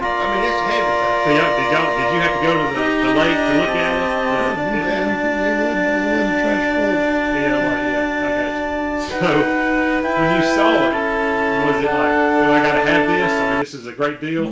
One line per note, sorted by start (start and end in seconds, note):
0.00 2.74 A#3
0.00 2.73 F4
0.00 2.75 D5
0.00 3.65 A#5
2.74 3.17 D#4
2.74 4.55 G4
2.74 4.56 D#5
3.17 3.62 D4
3.65 4.54 C4
3.65 9.10 A5
4.54 9.09 D4
4.54 10.01 F#4
4.54 9.09 D5
9.09 10.03 D#4
9.09 10.91 B4
9.09 10.01 F#5
10.02 11.81 E4
10.02 10.91 E4
10.02 10.92 G5
10.91 11.82 C#4
10.91 13.62 A4
10.91 11.83 A5
11.81 13.18 D4
11.81 13.19 D4
11.81 12.75 F#5
12.75 13.62 A5
13.19 13.62 C#4
13.19 13.62 E4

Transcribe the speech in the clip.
I mean it's a heavy thing. So y'all, did y'all did you have to go to the, the lake to look at it? To You, yeah. you, could- you wouldn't it wouldn't transport them. yeah, what? Yeah, I got you. So when you saw it, was it like, oh, I got to have this? I mean, this is a great deal.